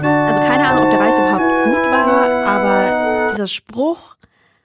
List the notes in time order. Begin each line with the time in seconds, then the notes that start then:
0.00 D4 F#4 D5 A5
0.68 D#4 C5
1.37 E4 B4 G#5
1.72 E4
2.01 B3 F#5
2.66 D#4
3.02 A4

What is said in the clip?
Also keine Ahnung, ob der Reis überhaupt gut war, aber dieser Spruch,